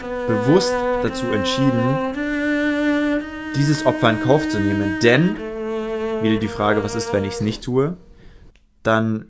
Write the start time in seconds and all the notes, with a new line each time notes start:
0.00 B3
1.08 C4
2.14 D4
3.20 D#4
5.37 A3
6.41 A#3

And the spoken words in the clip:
bewusst dazu entschieden, dieses Opfer in Kauf zu nehmen. Denn, wieder die Frage, was ist, wenn ich es nicht tue, dann